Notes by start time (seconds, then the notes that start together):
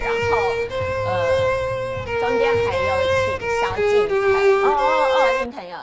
0.00 A#4
0.69 C5
2.05 A#4
2.71 C5
3.39 A#4
3.76 G#4
4.09 G4
4.77 C5